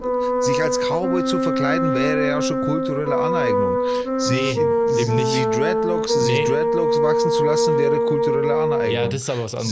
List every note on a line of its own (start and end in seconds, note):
0.00 1.00 B3
1.00 3.03 C4
3.03 4.03 B3
4.03 4.54 C4
4.54 5.05 A#3
5.05 6.06 A3
6.06 9.11 A#3